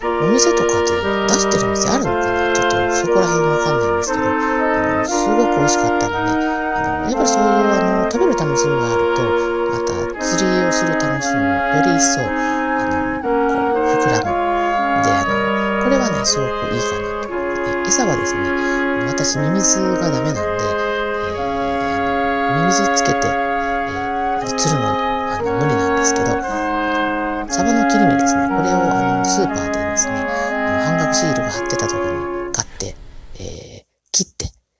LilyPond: <<
  \new Staff \with { instrumentName = "flute" } { \time 4/4 \tempo 4 = 59 d''4 dis''4 f''4 d''4 | c''8 dis''8 f''4 fis''4 f''8 dis''8 | cis''2 dis''4 f''4 | gis''4 fis''4 f''4 dis''4~ |
dis''8 cis''2~ cis''8 dis''4~ | dis''4 f''2~ f''8 fis''8 | gis''4 fis''2 f''4 | fis''4 dis''8 cis''8 dis''4 cis''4 | }
  \new Staff \with { instrumentName = "oboe" } { \time 4/4 ais'2 c''4 ais'4 | a'4 ais'2 c''4 | ais'2 gis'2~ | gis'4 ais'8 c''8 cis''2 |
c''4 gis'2~ gis'8 ais'8 | c''4 cis''2. | dis''4 cis''4 c''4 gis'4 | ais'4 gis'2. | }
  \new Staff \with { instrumentName = "clarinet" } { \time 4/4 f'4 g'4 f'2 | dis'4 f'4 dis'4 c'4 | f'2 dis'4 cis'4 | dis'4 cis'8 dis'8 f'8 cis'8 ais'4 |
gis'4 f'2 dis'4 | gis'1~ | gis'4 cis'4 dis'4 cis'4~ | cis'4. c'16 ais16 c'4 f'4 | }
  \new Staff \with { instrumentName = "bassoon" } { \time 4/4 ais4 g4 a4 ais4 | c'4 d'4 dis'4 a4 | ais2 c'4 cis'4 | c'4 ais4 gis4 g4 |
gis4 cis4 cis'4 c'4 | gis4 cis'2. | c'4 ais4 gis4 cis'4 | fis4 gis2 cis4 | }
>>